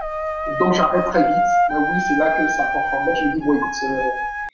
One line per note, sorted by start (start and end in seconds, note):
0.00 1.12 D#5
1.13 1.68 F5
1.68 3.36 G5
3.40 4.49 G#5